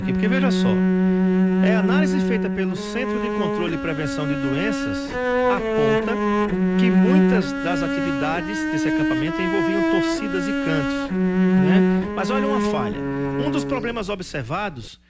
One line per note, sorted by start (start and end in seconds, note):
0.00 2.76 F#3
2.76 3.68 G#3
3.69 5.07 C#4
5.11 5.58 B3
5.58 6.02 A3
6.02 6.48 G#3
6.50 7.41 F#3
7.41 8.33 C#4
8.36 9.26 D#4
9.26 10.17 E4
10.17 11.09 C#4
11.09 12.02 F#3
12.03 12.91 G#3
12.91 13.84 C#3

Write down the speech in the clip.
aqui, porque veja só. É análise feita pelo Centro de Controle e Prevenção de Doenças aponta que muitas das atividades desse acampamento envolviam torcidas e cantos, né? Mas olha uma falha. Um dos problemas observados